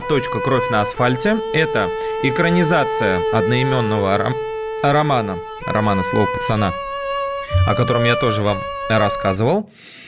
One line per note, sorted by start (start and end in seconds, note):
0.00 0.94 B4
0.94 5.61 A4
5.61 6.55 B4
6.55 7.48 C#5
7.48 8.42 D5
8.45 9.37 C#5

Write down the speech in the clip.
Точка. Кровь на асфальте»– это экранизация одноименного романа романа «Слово пацана», о котором я тоже вам рассказывал.